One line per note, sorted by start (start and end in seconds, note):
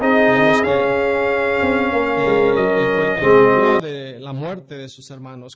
0.00 0.63 C4
0.00 0.64 D#4
0.00 1.92 G#4
0.00 0.63 D#5
0.63 1.59 C#4
0.63 3.20 C#4
0.63 2.55 F5
1.61 1.92 C4
1.92 2.24 A#3
1.92 3.19 A#4
2.25 2.55 G#3
2.55 3.19 F#3
2.55 3.80 D#5
3.19 3.80 G#3
3.19 3.80 C4
3.19 3.51 G#4
3.51 3.80 F#4